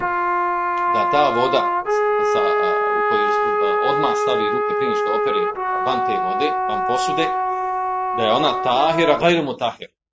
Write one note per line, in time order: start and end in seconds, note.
0.00 1.85 F4
1.85 5.54 G#4
5.55 8.75 F#4
8.75 9.21 E4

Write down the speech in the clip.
da ta voda sa, u koju odmah stavi ruke prije što opere van te vode, van posude, da je ona tahira, gajru mu tahir.